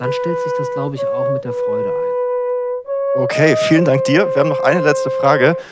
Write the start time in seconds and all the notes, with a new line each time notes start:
0.00 B4
0.95 C#5
1.44 B4
2.85 C#5
3.29 D#5
3.76 C5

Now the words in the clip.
dann stellt sich das, glaube ich, auch mit der Freude ein. Okay, vielen Dank dir. Wir haben noch eine letzte Frage.